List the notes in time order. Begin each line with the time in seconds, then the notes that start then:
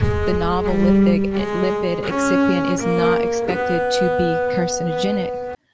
0.00 G#3
0.69 G3
1.38 G#3
2.09 C#4
2.79 A#3
3.50 B3